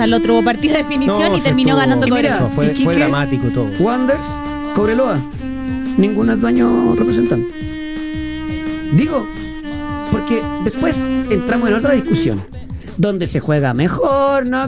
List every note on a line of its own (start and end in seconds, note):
0.00 0.54 E4
0.54 2.13 D4
2.13 3.71 C#4
3.71 5.32 D4
5.39 6.45 C4
6.45 7.51 F4
7.51 9.63 D#4
9.63 10.70 D4
10.73 11.25 C4
11.25 11.79 B3
11.79 12.05 C4
12.05 12.31 E4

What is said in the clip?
al otro hubo partido de definición No, y terminó estuvo- ganando Cobreloa. fue, Iquique- fue dramático todo. Wanders, Cobreloa. Ninguno es dueño representante. Digo, porque después entramos en otra discusión. Donde se juega mejor, ¿no?